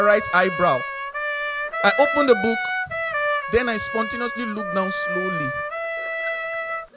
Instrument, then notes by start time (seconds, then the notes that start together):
trumpet
0.00 C#5
1.13 D5
1.71 E5
2.29 F#5
2.90 E5
3.13 D5
3.41 C#5
4.57 D5
5.70 E5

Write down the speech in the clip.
right eyebrow. I opened the book. Then I spontaneously looked down slowly.